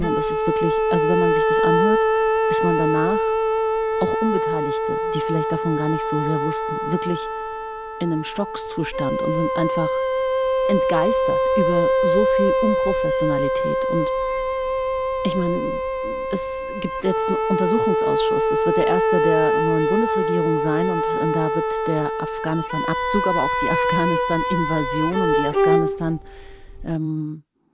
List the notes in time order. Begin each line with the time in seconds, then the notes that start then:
0.02 A4
8.92 C5
17.03 A4
22.68 B4
25.12 A4
25.53 G4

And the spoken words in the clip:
Mhm. Und es ist wirklich, also wenn man sich das anhört, ist man danach auch Unbeteiligte, die vielleicht davon gar nicht so sehr wussten, wirklich in einem Stockszustand und sind einfach entgeistert über so viel Unprofessionalität. Und ich meine, es gibt jetzt einen Untersuchungsausschuss. Es wird der erste der neuen Bundesregierung sein und da wird der Afghanistan-Abzug, aber auch die Afghanistan-Invasion und die Afghanistan-Mission